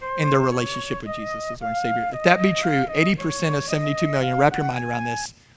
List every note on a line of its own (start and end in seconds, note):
0.00 0.50 C5
0.50 1.03 C#5
1.04 1.57 D#5
1.60 2.12 F5
2.12 2.62 D#5
2.62 2.87 F5
2.87 3.14 D#5
3.17 3.67 C#5
3.67 4.20 D#5
4.20 4.47 F5
4.49 4.73 F#5
4.73 5.26 G#5